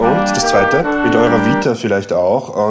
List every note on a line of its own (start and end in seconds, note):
0.00 0.40 G3
0.00 0.83 A#3
0.00 0.42 D4
0.00 0.84 G4
0.40 0.81 D#3
0.40 0.82 G4
0.81 1.23 D3
0.81 1.65 D4
0.81 1.23 F#4
0.81 1.25 A4
1.23 1.65 G3
1.23 1.65 G4
1.23 1.65 A#4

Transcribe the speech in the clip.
Und das Zweite, mit eurer Vita vielleicht auch.